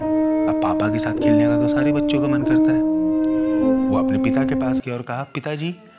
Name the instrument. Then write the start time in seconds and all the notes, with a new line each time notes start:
tuba
0.00 D#4
1.21 D4
2.42 D#4
3.60 C4